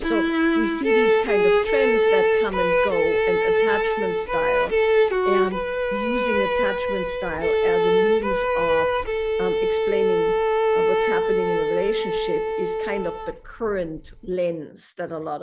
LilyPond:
\new Staff \with { instrumentName = "violin" } { \time 4/4 \tempo 4 = 144 e'2 a'4 gis'4 | a'2 b'4 a'4~ | a'2~ a'16 b'4 a'8.~ | a'16 fis'4 b'2~ b'8.~ |
b'4.~ b'16 a'2 b'16~ | b'4.~ b'16 a'2~ a'16~ | a'1~ | a'1 | }